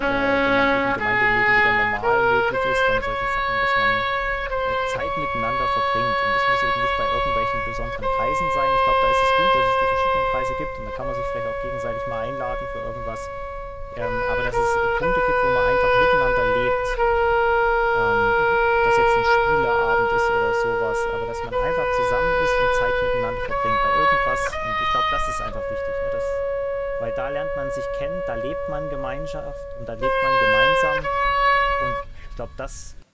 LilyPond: \new Staff \with { instrumentName = "oboe" } { \time 4/4 \tempo 4 = 60 cis'4 gis'4 ais'8 c''8 cis''4~ | cis''8 c''8 cis''2. | c''2. cis''4~ | cis''2 b'8 ais'8 b'4~ |
b'4 ais'2.~ | ais'4. b'2 cis''8~ | cis''8 dis''4 cis''2~ cis''8~ | cis''2 c''4 cis''4 | }